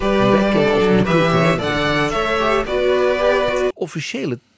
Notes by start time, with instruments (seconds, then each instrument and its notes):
0.00 cello G3, viola G4, violin B4 D5
0.52 viola D4, violin A4
0.80 cello F#3
1.04 cello E3, viola G4, violin B4 E5
1.31 violin C#5
1.58 cello D3, viola A4, violin D5 F#5
2.10 cello A3, violin C#5 E5
2.39 viola G4
2.64 cello B3, viola F#4, violin B4 D5
3.18 viola G4
3.48 viola F#4